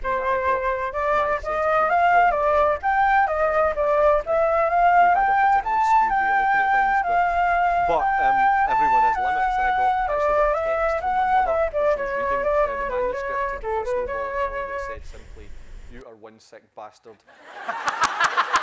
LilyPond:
\new Staff \with { instrumentName = "flute" } { \time 4/4 \tempo 4 = 128 c''2 d''4 dis''4 | f''4 d''4 g''4 dis''4 | d''4 e''4 f''4 g''4 | a''4 g''2 f''4~ |
f''4 g''4. a''4 fis''8~ | fis''4. d''4 e''4 fis''8~ | fis''8 e''8 d''8 cis''4 d''8 cis''8 b'8 | cis''4 a'8 b'8 cis''2 | }